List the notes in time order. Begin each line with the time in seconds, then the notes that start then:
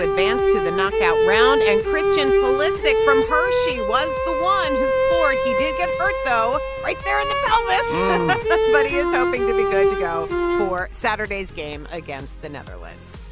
0.00 G4
0.91 A4
1.84 G4
2.81 A4
3.28 B4
3.74 C5
7.01 C#5
7.50 A#4
8.43 A4
8.91 F4
9.36 G4
10.28 F4